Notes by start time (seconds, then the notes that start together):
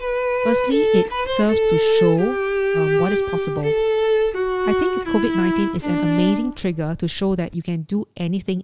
0.00 B4
0.71 A4
1.10 B4
1.26 C5
1.48 A4
2.17 G4
3.63 A4
4.34 F#4
5.05 E4
5.81 D4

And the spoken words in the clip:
Firstly, it serves to show um, what is possible. I think COVID 19 is an amazing trigger to show that you can do anything